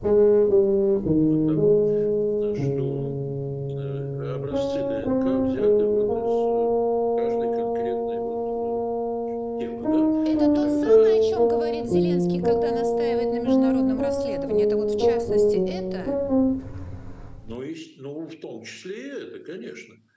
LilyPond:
\new Staff \with { instrumentName = "tuba" } { \time 4/4 \tempo 4 = 116 gis4 g4 dis4 gis4~ | gis4 cis2.~ | cis8. cis'4 c'4 gis4 ais16~ | ais1~ |
ais2. dis'4 | d'4 a4 ais4 f4 | ais2 c'4 cis'4 | gis4 ais8 gis8 fis4 cis'8 c'8 | }